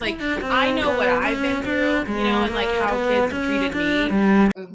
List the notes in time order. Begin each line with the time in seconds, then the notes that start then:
0.03 E4
0.19 D4
0.41 C4
0.84 B3
1.22 C#4
1.64 D4
2.06 G#3
2.47 A#3
2.88 B3
3.31 C#4
3.72 D4
4.10 G3